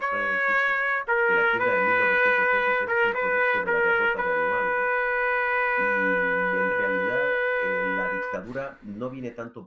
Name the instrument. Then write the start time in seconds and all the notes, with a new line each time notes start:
trumpet
0.00 C#5
1.07 A#4
1.59 B4
2.87 A#4
3.14 B4
3.66 A#4
4.17 B4